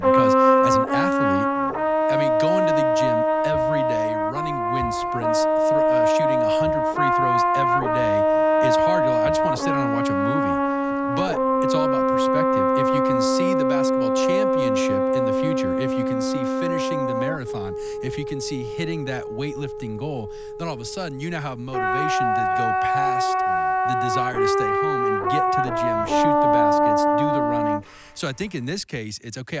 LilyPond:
\new Staff \with { instrumentName = "trombone" } { \time 4/4 \tempo 4 = 69 c'4 cis'4 dis'2~ | dis'4 f'4 dis'2 | f'4 dis'2 cis'4~ | cis'4 c'2.~ |
c'1 | gis'1~ | gis'4 fis'2. | g'4 fis'8 e'8 d'2 | }